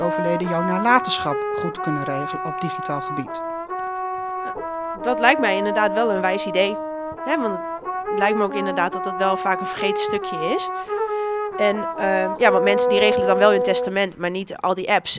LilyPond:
\new Staff \with { instrumentName = "trombone" } { \time 4/4 \tempo 4 = 138 dis'4 e'4 fis'4 gis'4 | fis'2.~ fis'8 e'8~ | e'8 fis'2 e'4 dis'8~ | dis'1~ |
dis'8 e'4. fis'8 gis'4 cis'8~ | cis'8 fis'2 gis'4 fis'8~ | fis'4 gis'16 a'16 gis'4 fis'8 e'8 dis'8~ | dis'8 b2.~ b8 | }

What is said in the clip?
overleden, jouw nalatenschap goed kunnen regelen op digitaal gebied. Dat lijkt mij inderdaad wel een wijs idee. Hè, want het lijkt me ook inderdaad dat dat wel vaak een vergeten stukje is. En uh, ja, want mensen die regelen dan wel hun testament, maar niet al die apps.